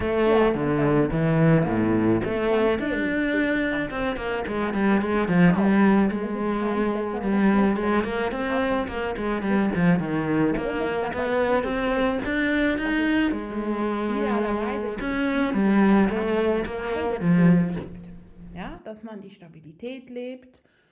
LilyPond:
\new Staff \with { instrumentName = "cello" } { \time 4/4 \tempo 4 = 108 a4 d4 e4 a,4 | a4 d'2 c'8 ais8 | gis8 g8 gis8 f8 g4 gis4~ | gis4 g4 gis8 ais8 c'4 |
ais8 gis8 g8 f8 dis4 ais4 | b4 c'4 d'4 dis'4 | gis2. cis'4 | g4 a4 ais4 f4 | }